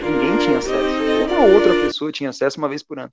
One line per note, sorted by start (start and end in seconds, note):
0.00 0.65 A#3
0.00 0.64 D4
0.00 0.63 F4
0.00 0.66 A#4
0.63 1.30 C4
0.63 1.28 D#4
0.63 0.95 G4
0.63 1.27 D#5
0.98 1.27 A4
1.27 1.92 D4
1.27 1.92 F4
1.27 1.91 A#4
1.27 1.91 D5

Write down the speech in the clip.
Ninguém tinha acesso. Uma outra pessoa tinha acesso uma vez por ano.